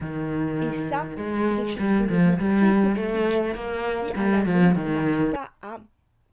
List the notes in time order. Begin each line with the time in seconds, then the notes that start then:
0.00 D#3
1.16 G#3
1.79 G3
2.09 F3
2.39 G3
2.95 A3
3.55 A#3
4.15 G3
4.45 F3
4.75 D#3